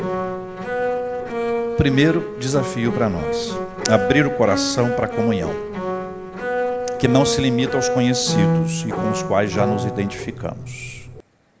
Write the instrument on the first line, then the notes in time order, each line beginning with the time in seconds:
double bass
0.00 F#3
0.63 B3
1.28 A#3
1.92 G#3
2.54 F#3
2.88 G#3
3.18 A#3
3.48 F#3
3.84 B3
4.45 C#4
4.81 B3
5.10 A#3
5.45 G#3
5.74 F#3
6.39 B3
7.02 A#3
7.68 B3
8.27 E3
8.95 F#3
9.56 B2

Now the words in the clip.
Primeiro desafio para nós: abrir o coração para a comunhão, que não se limita aos conhecidos e com os quais já nos identificamos.